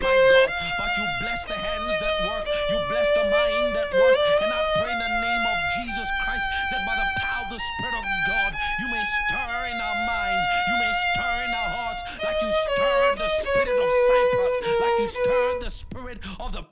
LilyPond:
\new Staff \with { instrumentName = "violin" } { \time 4/4 \tempo 4 = 123 c''4 f''2 dis''4~ | dis''4 d''2. | c''8 d''8 dis''4 f''2 | g''2.~ g''8 ais''8~ |
ais''8 g''4 gis''2 f''8~ | f''1~ | f''4 dis''4 cis''4 dis''8 cis''8 | b'2 ais'4 b'4 | }